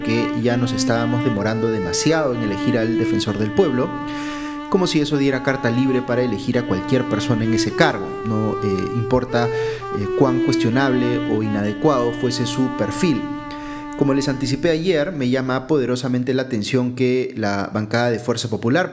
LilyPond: \new Staff \with { instrumentName = "viola" } { \time 4/4 \tempo 4 = 129 d'4 c'4 d'4 a'4~ | a'4 d'4 e'4 d'4~ | d'2. cis'4~ | cis'2 d'2 |
e'8 fis'8 g'2. | a'4 g'8 fis'8 e'4 d'4~ | d'8 cis'8 d'2.~ | d'1 | }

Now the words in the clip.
que ya nos estábamos demorando demasiado en elegir al defensor del pueblo como si eso diera carta libre para elegir a cualquier persona en ese cargo. No eh, importa eh, cuán cuestionable o inadecuado fuese su perfil. Como les anticipé ayer, me llama poderosamente la atención que la bancada de Fuerza Popular,